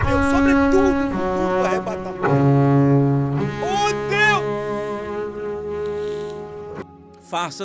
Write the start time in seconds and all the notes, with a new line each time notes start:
0.03 C#4
1.11 F#3
2.26 C#3
3.38 G#3